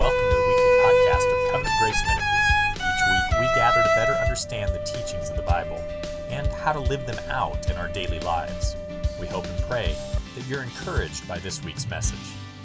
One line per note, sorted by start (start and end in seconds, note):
0.01 1.63 B4
1.63 1.91 A5
1.92 2.05 G#5
2.05 2.18 A5
2.19 2.74 G#5
2.79 3.31 F#5
3.31 4.40 E5
4.40 10.18 D5